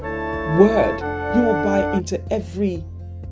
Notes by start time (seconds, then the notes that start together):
0.00 A3 E4 C#5 A5
1.00 D4 A4 F#5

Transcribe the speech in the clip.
word, you will buy into every